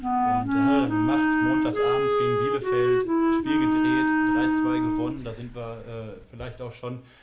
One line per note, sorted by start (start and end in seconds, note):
0.00 0.43 B3
0.43 0.86 C#4
0.86 1.72 D#4
1.72 2.59 G#4
2.61 3.04 F#4
3.04 3.42 E4
3.42 5.16 D#4